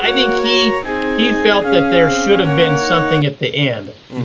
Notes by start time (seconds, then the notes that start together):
0.00 A#3 F#4 C#5 F#5
0.43 A#5
0.81 C4 D#4 G#4 G#5
1.62 C#4 F5
2.02 C4
2.43 A#3 C#5 F#5
2.81 D#4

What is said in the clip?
I think he he felt that there should have been something at the end,